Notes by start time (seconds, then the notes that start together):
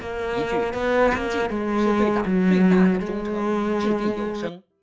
0.00 A#3
0.73 B3
1.15 A#3
1.49 G#3
2.25 F#3
2.99 G#3